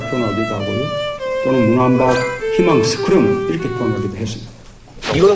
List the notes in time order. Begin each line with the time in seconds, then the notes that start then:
0.00 E5
0.59 D5
1.18 C5
1.78 B4
2.40 A4
2.96 G4
3.58 F#4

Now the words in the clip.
표현하기도 하고요. 또는 문한박 희망 스크럼 이렇게 표현하기도 했습니다. 이거는